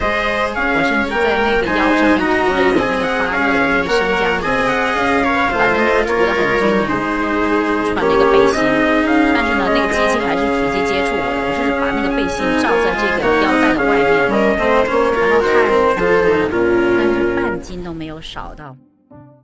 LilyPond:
<<
  \new Staff \with { instrumentName = "trumpet" } { \time 4/4 \tempo 4 = 109 dis''4 f''4 g''4 gis''4 | ais''4 gis''8 fis''8 f''4 fis''4 | gis''8 fis''8 f''4. dis''8 cis''4~ | cis''8 c''2 cis''4 dis''8~ |
dis''8 f''4 dis''4 f''4.~ | f''4. fis''8 gis''2 | fis''4 f''4 dis''4 cis''4 | c''2 ais'2 | }
  \new Staff \with { instrumentName = "viola" } { \time 4/4 c''4 cis''2 c''4 | dis''2 cis''2 | dis''4. cis''8 c''4 ais'4~ | ais'8 gis'2 g'4 gis'8~ |
gis'1~ | gis'2. cis''8 c''8 | cis''8 dis''8 gis'4 ais'8 c''4 ais'8~ | ais'4 a'4 f'2 | }
  \new Staff \with { instrumentName = "cello" } { \time 4/4 gis'2 ais'4 dis'4 | fis'4 gis'2 ais'4 | gis'4. ais'16 b'16 f'2 | dis'2~ dis'8 cis'4 dis'8~ |
dis'4 cis'4 c'8 cis'4.~ | cis'2~ cis'8 dis'8 f'4 | dis'4 cis'4. c'8 cis'8 f'8 | fis'8 c'8 f'8 dis'8 cis'2 | }
  \new Staff \with { instrumentName = "bassoon" } { \time 4/4 gis4 cis'4 ais4 gis4 | dis'8 cis'8 c'4 cis'4 ais4 | c'4 cis'4 a4 ais8 gis8 | g8 gis2 ais4 c'8~ |
c'8 cis'4 gis4 cis4.~ | cis4 cis'4. c'8 ais8 gis8 | ais8 c'8 cis'4 g8 a8 ais4 | dis4 f4 ais,2 | }
>>